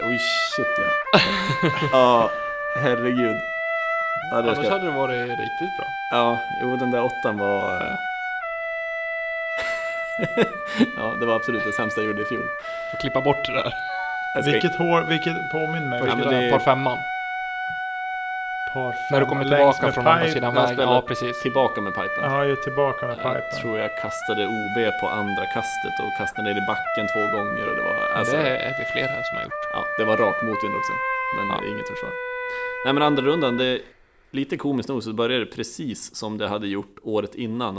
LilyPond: \new Staff \with { instrumentName = "trumpet" } { \time 4/4 \tempo 4 = 57 e''8 d''8 c''4 d''4 e''4 | fis''4 g''2 fis''4 | e''2 d''2 | e''4 fis''2.~ |
fis''1 | d''2 e''4 fis''4 | g''4 fis''8 e''8 d''4 e''4 | d''4 c''4 b'2 | }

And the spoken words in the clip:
Oj, shit ja. Ja, herregud. Ja, Annars ska- hade det varit riktigt bra. Ja, jo den där åttan var... ja, det var absolut det sämsta jag gjorde i fjol. Får klippa bort det där. Jag Vilket hår, vilket påminn mig. Ja, men det- par femman. Par När du kommer tillbaka från andra sidan jag vägen. spelar Ja, precis. Tillbaka med pipen. Ja, ju tillbaka med Jag pipen. tror jag kastade OB på andra kastet och kastade ner i backen två gånger och det var... Alltså, det är vi fler här som har gjort. ja, det var rak motvind också. Men Ja. inget försvar. Nej men andra rundan, det lite komiskt nog så började det precis som det hade gjort året innan.